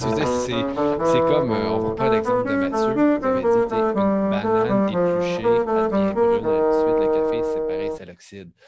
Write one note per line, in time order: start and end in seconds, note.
0.00 0.21 A2
0.21 0.45 B2
0.50 0.74 C#3
0.75 0.97 D3
0.97 1.45 E3
1.45 1.94 A2
1.97 2.22 A3
2.24 2.44 B3
2.44 2.68 C#4
2.71 2.94 A3
2.94 3.19 D4
3.21 3.42 C4
3.42 3.66 A#3
3.70 3.93 A3
3.93 4.42 G3
4.42 4.66 A3
4.67 4.91 G3
4.91 5.41 F3
5.42 5.65 A#3
5.65 5.89 A3
5.90 6.14 G3
6.14 6.39 A#3
6.42 7.98 D#3